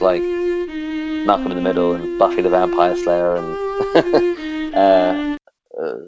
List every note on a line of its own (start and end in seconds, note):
0.00 0.67 F4
0.67 1.33 D#4
1.33 1.99 C4
1.99 3.34 F4
3.36 4.02 G4
4.02 4.35 F4
4.37 4.71 D#4
4.72 5.37 D4